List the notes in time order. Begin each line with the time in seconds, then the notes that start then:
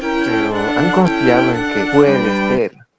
0.00 C#4 E4 A#4 G5
0.26 A4
0.51 D4 F#5
1.02 C#4 E4 G5
1.54 D4 F#5
2.05 G3 B4 G5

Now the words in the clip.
pero han confiado en que puede ser,